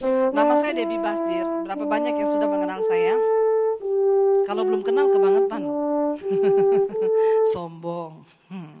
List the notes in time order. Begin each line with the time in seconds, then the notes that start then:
0.01 C4
0.32 D4
0.67 E4
1.74 D4
2.76 A4
3.80 G4
4.50 F#4
4.82 G4
5.52 D4
6.21 G4
6.90 A4